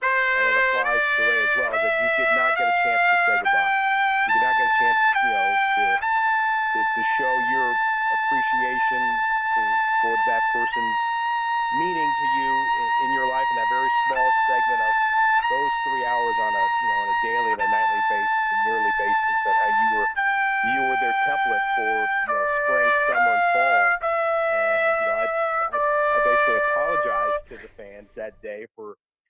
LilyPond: \new Staff \with { instrumentName = "trumpet" } { \time 4/4 \tempo 4 = 70 c''4 d''4 e''4 f''4 | g''4 a''4 g''4 a''4~ | a''1~ | a''8 ais''2.~ ais''8~ |
ais''8 a''4. ais''2~ | ais''8 a''2. g''8~ | g''2 d''4 f''4 | e''2 d''2 | }